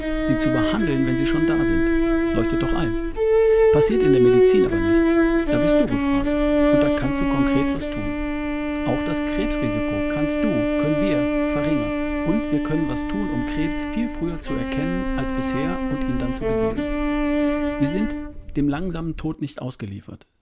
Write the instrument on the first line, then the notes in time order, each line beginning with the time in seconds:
viola
0.00 D#4
0.78 E4
3.15 A4
3.90 F#4
4.69 E4
5.46 D4
5.89 C#4
6.24 D4
7.01 C#4
7.80 D4
14.45 C4
16.40 A3
16.76 D4